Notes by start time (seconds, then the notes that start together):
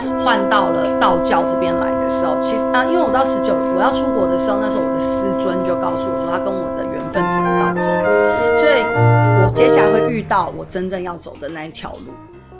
0.00 C4 E4 C5 G5
7.13 F3 F4 A5
7.43 A#4 G5
7.75 D#4 C5 A5
8.04 G#3 F5
8.35 A#3 A#4
8.93 A#2 D4
9.22 G#4
9.52 D#3 A#3 G4 D#5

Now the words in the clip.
换到了道教这边来的时候，其实啊，因为我到十九我要出国的时候，那时候我的师尊就告诉我说，他跟我的缘分只能到这里，所以我接下来会遇到我真正要走的那一条路。